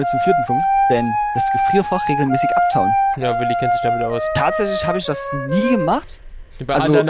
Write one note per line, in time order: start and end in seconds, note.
0.00 0.46 F5
0.47 0.92 G5
0.92 1.35 G#5
1.35 1.80 G5
1.81 2.27 G#5
2.28 2.70 F5
2.70 3.16 G5
3.20 4.09 F5
4.09 5.01 D#5
5.03 5.48 C#5
5.48 5.94 C5